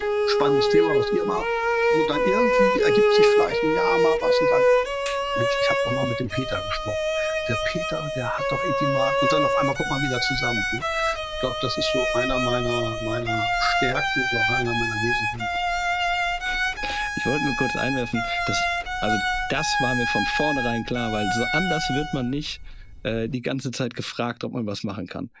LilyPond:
\new Staff \with { instrumentName = "violin" } { \time 4/4 \tempo 4 = 86 gis'2 ais'4 b'4 | gis'4 ais'4 b'4 cis''4~ | cis''4 dis''2. | cis''2 fis''4. e''8 |
dis''2. f''4 | g''4 gis''4 f''4. fis''8 | gis''2 f''4 fis''4 | gis''2 fis''2 | }